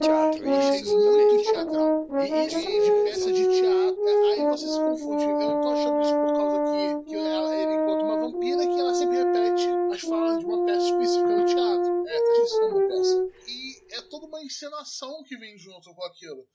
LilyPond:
\new Staff \with { instrumentName = "horn" } { \time 4/4 \tempo 4 = 144 dis'4 cis'4 gis'4. a'16 e'16 | dis'4 cis'8 dis'8 e'16 fis'16 gis'4 fis'8~ | fis'4. gis'4 d'8 dis'4 | d'1~ |
d'4 dis'2. | f'1 | e'4 f'2.~ | f'4 ais'4 a'8 g'8 fis'4 | }